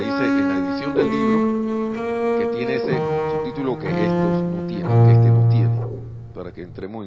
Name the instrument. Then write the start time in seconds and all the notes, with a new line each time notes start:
double bass
0.00 C#4
1.00 A3
1.95 A#3
2.90 D#3
3.88 F3
4.86 A#2